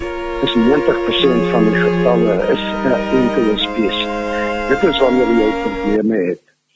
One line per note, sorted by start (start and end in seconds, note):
0.00 1.18 A#3
0.00 2.39 F4
0.00 1.20 A#4
0.00 2.37 C#5
1.18 2.38 F3
1.18 2.39 G#4
2.39 3.58 G3
2.39 4.80 D#4
2.39 3.59 A#4
2.39 3.58 D#5
3.58 4.79 G#3
3.58 4.79 C5
3.58 5.96 F5
4.79 5.96 A#3
4.79 5.96 C#4
4.79 5.96 A#4